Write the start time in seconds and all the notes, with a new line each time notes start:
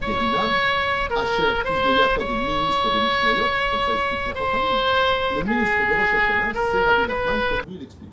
0.00 C#5
1.10 A#4
1.64 C5
2.19 C#5
4.34 C5
5.46 G#4
6.54 A#4
7.08 B4